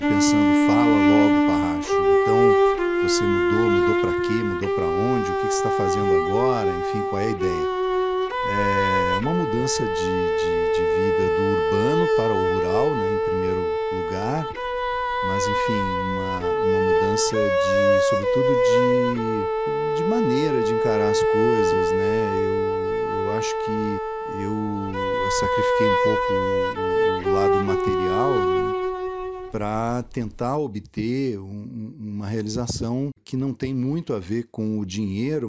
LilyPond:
\new Staff \with { instrumentName = "violin" } { \time 4/4 \tempo 4 = 65 d'2 g'4 f'4~ | f'4 g'2. | fis'4 b'4 a'2~ | a'2.~ a'8. b'16~ |
b'4.~ b'16 a'4 cis''4 b'16~ | b'8. a'2.~ a'16~ | a'2. b'4~ | b'4 a'8 g'8 fis'2 | }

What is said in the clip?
Pensando, fala logo, Parracho. Então, você mudou, mudou para quê, mudou para onde, o que, que você está fazendo agora, enfim, qual é a ideia. É uma mudança de, de, de vida do urbano para o rural, né, em primeiro lugar, mas enfim, uma, uma mudança de, sobretudo de, de maneira de encarar as coisas, né? Eu, eu acho que eu sacrifiquei um pouco o, o lado material, né? para tentar obter um, uma realização que não tem muito a ver com o dinheiro,